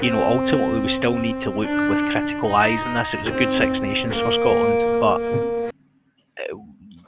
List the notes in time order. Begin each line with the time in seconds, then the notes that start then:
0.00 C4
1.63 D4
2.44 D#4
3.28 C4
4.12 A#3